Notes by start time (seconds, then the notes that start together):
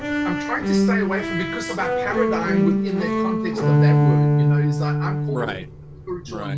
0.00 D4
0.61 G3
1.18 E4
1.80 B3
2.12 A3
2.44 G3
2.99 A3
3.61 D3